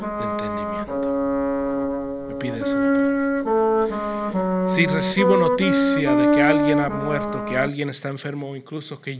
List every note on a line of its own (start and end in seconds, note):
0.00 0.86 G#3
0.86 2.58 C#3
2.59 3.44 C#4
3.44 3.87 A3
3.89 4.32 G#3
4.32 5.15 F#3
5.15 5.58 B3
5.58 6.01 C#4
6.04 6.87 D4
6.87 7.69 G#3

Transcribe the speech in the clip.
de entendimiento. Me pide eso la palabra. Si recibo noticia de que alguien ha muerto, que alguien está enfermo o incluso que